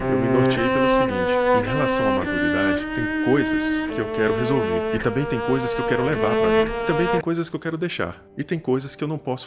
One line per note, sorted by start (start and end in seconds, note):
0.00 0.55 C3
0.57 1.09 C4
1.09 1.64 B3
1.65 2.21 C4
2.24 2.79 D4
2.79 3.89 D#4
3.89 5.00 A3
5.02 6.13 A#3
6.14 6.66 A3
6.66 7.21 A#3